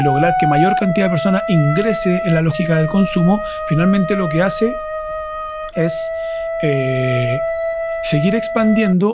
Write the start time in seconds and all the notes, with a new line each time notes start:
0.00 F#5
0.80 E5
2.47 D#5
5.73 E5